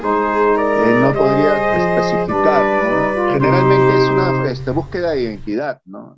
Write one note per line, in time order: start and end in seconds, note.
0.00 1.12 G#3
0.00 1.13 D#4
0.00 0.56 G#4
0.00 0.57 C5
0.56 1.12 A#4
0.56 1.14 D5
1.12 1.69 G3
1.12 2.27 G#4
1.12 2.28 C5
1.12 2.27 D#5
1.72 2.29 F3
2.27 3.38 G3
2.27 2.84 D4
2.27 3.39 B4
2.27 3.40 D5
2.87 3.14 D#4
3.14 3.38 F4
3.38 4.52 C3
3.38 4.51 D#4
3.38 4.52 G4
3.38 4.53 C5